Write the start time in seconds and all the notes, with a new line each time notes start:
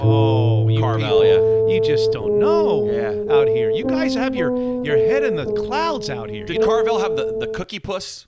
0.01 A2
1.07 A3
2.21 G#3
3.26 A3
3.83 C4
4.34 B3
4.87 A3
5.44 G#3
6.53 A3